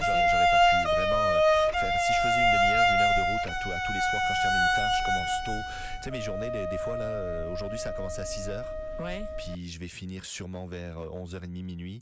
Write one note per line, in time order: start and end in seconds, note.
0.00 0.85 F5
0.85 1.72 D#5
1.73 3.47 F5
3.47 6.08 F#5
6.08 9.55 D#5